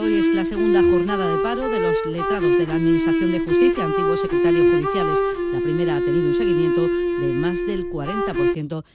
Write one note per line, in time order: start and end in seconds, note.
0.00 0.54 E4
0.55 1.07 F4
1.07 1.60 G4
1.61 2.14 A4
2.18 2.39 G4
2.39 2.66 F4
2.70 3.48 E4
3.48 3.75 F4
3.75 4.29 G4
4.31 4.82 F4
4.82 5.34 G4
5.34 8.02 F4
8.05 8.32 G4
8.34 8.55 F4